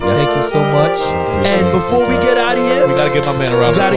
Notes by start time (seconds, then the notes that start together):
0.00 A#3 F4 A#4 D5
0.25 A3
0.48 G3 G4 D#5
0.73 F3 D5
0.97 D#3 C5
1.47 F3 F4 A4
1.98 A#3 A#4 D5
2.46 F3 A4 C5
3.48 A#3 A#4 C#5
3.73 C4